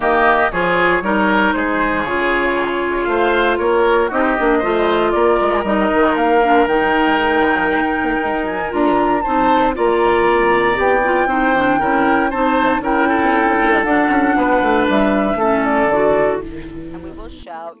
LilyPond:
<<
  \new Staff \with { instrumentName = "flute" } { \time 4/4 \tempo 4 = 117 dis''4 cis''2 c''4 | cis''2 f''4 cis''4 | dis''2 d''4 dis''4 | f''4 g''2.~ |
g''8 gis''8 ais''4 a''4 ais''4~ | ais''4 g''2. | a''4 g''2 fis''4~ | fis''4 e''4. d''4. | }
  \new Staff \with { instrumentName = "oboe" } { \time 4/4 g'4 gis'4 ais'4 gis'4~ | gis'2 c''4 ais'4 | g'4 c''4 ais'2~ | ais'1~ |
ais'2 c''4 d''4~ | d''2 c''4 ais'4 | c''4 ais'8 a'2~ a'8 | b'2 a'2 | }
  \new Staff \with { instrumentName = "clarinet" } { \time 4/4 ais4 f'4 dis'2 | f'1 | dis'8 d'8 f'2 dis'4~ | dis'8 d'8 dis'2.~ |
dis'4 f'4 dis'4 f'4~ | f'4 g'8 f'8 dis'8 d'8 e'4 | dis'4 e'2 d'4~ | d'2 cis'4 fis'4 | }
  \new Staff \with { instrumentName = "bassoon" } { \time 4/4 dis4 f4 g4 gis4 | cis2 a4 ais4 | c'8 ais8 a4 ais8 gis8 g8 dis8 | ais4 dis2. |
dis'4 d'4 c'4 ais4~ | ais4 b4 c'4 cis'4 | c'4 cis'2 d'8 cis'8 | b8 a8 g4 a4 d4 | }
>>